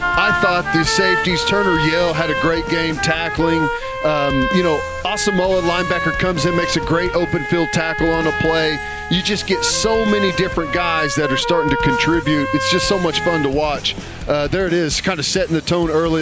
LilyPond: \new Staff \with { instrumentName = "oboe" } { \time 4/4 \tempo 4 = 142 f'4. g'8 a'4 ais'4~ | ais'4 c''4 ais'4 g'8 gis'8 | ais'4 c''2. | gis'4 cis''2 c''4 |
ais'4 gis'2.~ | gis'2~ gis'8 ais'8 c''4~ | c''4 cis''4. c''8 ais'4~ | ais'4 c''2 gis'4 | }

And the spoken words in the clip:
I thought the safeties, Turner Yell had a great game tackling. Um, you know, Asamoah, linebacker, comes in, makes a great open field tackle on a play. You just get so many different guys that are starting to contribute. It's just so much fun to watch. Uh, there it is, kind of setting the tone early.